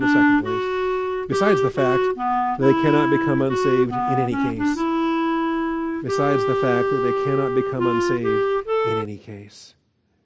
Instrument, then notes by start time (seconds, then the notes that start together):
clarinet
0.00 D4
0.42 F#4
1.29 G4
1.73 F#4
2.15 B3
2.59 E4
3.46 F#4
3.87 B3
4.29 C#4
4.56 D4
4.75 E4
6.05 G4
7.77 F4
8.21 G4
8.64 A4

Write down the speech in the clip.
the second place. Besides the fact that they cannot become unsaved in any case. Besides the fact that they cannot become unsaved in any case.